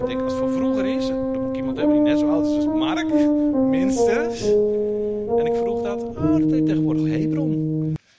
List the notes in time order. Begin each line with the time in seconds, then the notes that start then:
0.00 C4
1.79 D4
2.66 D#4
3.10 D4
3.53 C4
3.95 A#3
4.41 G#3
5.27 A#3
6.19 D#3